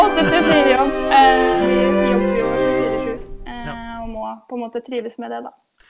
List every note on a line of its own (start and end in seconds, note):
0.00 0.78 B3
0.00 0.79 D4
0.00 1.19 G4
0.00 0.79 G5
0.78 1.57 C4
0.78 1.21 D#4
0.78 1.60 D#5
1.19 2.36 F4
1.19 1.58 A4
1.60 2.37 G3
1.60 2.38 B4
1.60 2.19 D5
2.19 3.17 C5
2.36 3.16 C3
2.36 3.15 D#4
2.36 3.17 G4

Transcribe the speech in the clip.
åtte til fire-jobb. Eh, vi jobber jo 24-7 eh, og må på en måte trives med det, da.